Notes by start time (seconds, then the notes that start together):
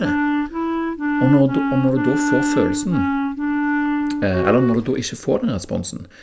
0.00 D4
0.50 E4
0.96 D4
1.43 C#4
1.92 D4
2.87 C#4
3.34 D4
4.29 F#4